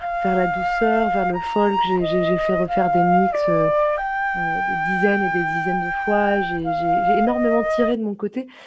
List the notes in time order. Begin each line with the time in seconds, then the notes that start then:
0.00 F5
1.32 A#5
1.99 D#5
2.67 F5
3.32 D5
3.97 G5
6.63 F5
7.26 D#5